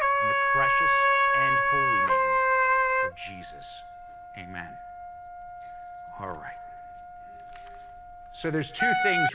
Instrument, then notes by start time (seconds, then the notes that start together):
trumpet
0.00 C#5
2.08 C5
3.10 F5
8.78 F#5